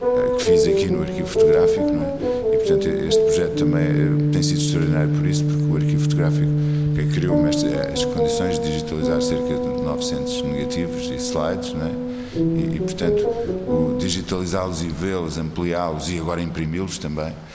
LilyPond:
\new Staff \with { instrumentName = "tuba" } { \time 4/4 \tempo 4 = 136 b4 a8 g8 fis4 a4 | d'8 cis'8 b8 a8 g4 a4 | d1~ | d1~ |
d8 d'4 cis'8 b8 ais4.~ | ais8 b2.~ b8~ | b1 | e4 fis8 gis8 ais8 fis8 b4 | }